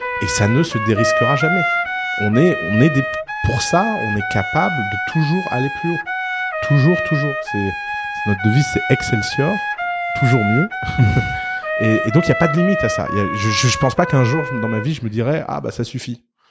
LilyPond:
\new Staff \with { instrumentName = "trumpet" } { \time 4/4 \tempo 4 = 129 b'4. cis''8 dis''4 f''4 | fis''4 dis''2 gis''4~ | gis''4 fis''2 gis''4~ | gis''4 fis''4 dis''2 |
gis''2 fis''2 | gis''4 f''2 fis''4~ | fis''4 dis''4 e''4 dis''4 | cis''2 b'2 | }